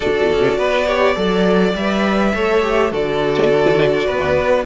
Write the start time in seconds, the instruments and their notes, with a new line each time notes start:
0.00 cello D4, viola F#4, violin A4 D5
0.33 cello C#4
0.57 cello B3, violin B4
0.85 viola G4, violin C#5
1.15 cello F#3, viola A4, violin D5
1.74 cello G3, viola B4, violin E5
2.34 cello A3, viola A4, violin C#5
2.62 viola G4
2.91 cello D3, viola F#4, violin A4 D5
4.06 cello B3, violin B4